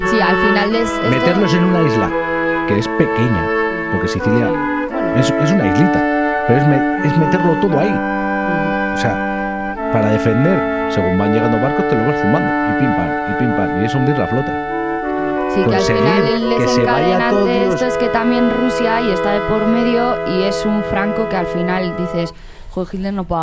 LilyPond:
<<
  \new Staff \with { instrumentName = "flute" } { \time 4/4 \tempo 4 = 86 cis''4 e''4 cis''4 b'4 | cis''2 b'4 e''4 | fis''2 a''4 g''4~ | g''2 e''2 |
fis''1~ | fis''2~ fis''8 e''4 dis''8~ | dis''4 e''2.~ | e''1 | }
  \new Staff \with { instrumentName = "oboe" } { \time 4/4 a'4 b'4. a'8 gis'4 | a'2 fis'8 gis'8 a'4~ | a'2. b'4~ | b'2 a'2~ |
a'1~ | a'2 b'8 cis''4 b'8~ | b'1~ | b'1 | }
  \new Staff \with { instrumentName = "clarinet" } { \time 4/4 fis'4 e'2.~ | e'2 d'4 e'4 | d'1~ | d'2 cis'2 |
d'1~ | d'4 e'8 fis'4 g'4 fis'8~ | fis'4. gis'2~ gis'8~ | gis'1 | }
  \new Staff \with { instrumentName = "bassoon" } { \time 4/4 fis4 gis4 a4 e4 | a2 b4 cis'4 | d'2 fis4 g4~ | g2 a2 |
d1~ | d4. d'4 ais4 b8~ | b8 b,4 e2~ e8~ | e1 | }
>>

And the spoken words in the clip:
Sí, al final es esto- meterlos en una isla que es pequeña, porque Sicilia Sí. Bueno. es, es una islita, pero es, me- es meterlo todo ahí. O sea, para defender, según van llegando barcos, te lo vas zumbando, y pim pam, y pim pam, y eso hundir la flota. Sí, que al final el desencadenante de esto es que también Rusia ahí está de por medio y es un Franco que al final dices, joder, Hitler no puede